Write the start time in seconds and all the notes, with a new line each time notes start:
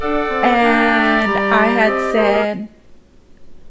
0.00 D4 A4 D5 F#5
0.28 C4
0.58 A#3 D4 G5
0.93 A3
1.21 G3 G4 A#5
1.83 C4 D#5
2.14 A#3 C5
2.31 A#4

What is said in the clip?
And I had said